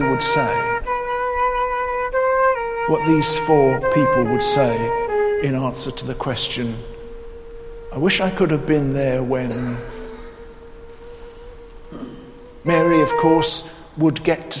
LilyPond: \new Staff \with { instrumentName = "flute" } { \time 4/4 \tempo 4 = 142 ais'2 b'2~ | b'4 c''4 ais'2~ | ais'4 c''4 gis'4 ais'4 | gis'4 ais'2.~ |
ais'1~ | ais'1~ | ais'1~ | ais'2 c''4 ais'4 | }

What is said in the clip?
would say, what these four people would say in answer to the question I wish I could have been there when. Mary, of course, would get to